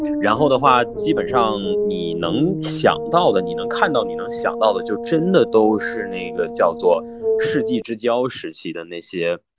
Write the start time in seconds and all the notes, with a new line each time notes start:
0.00 D4
0.35 C4
0.62 A#3
0.94 G#3
1.28 G3
1.62 G#3
2.20 D#3
2.83 A#3
7.20 A3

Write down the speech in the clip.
然后的话，基本上你能想到的，你能看到，你能想到的，就真的都是那个叫做。世纪之交时期的那些